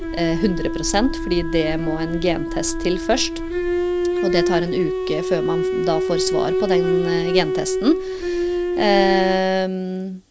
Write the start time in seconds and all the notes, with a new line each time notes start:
0.00 E4
3.51 F4
4.65 F#4
8.20 F4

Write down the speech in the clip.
100% fordi det må en gentest til først. Og det tar en uke før man da får svar på den eh, gentesten. Eh,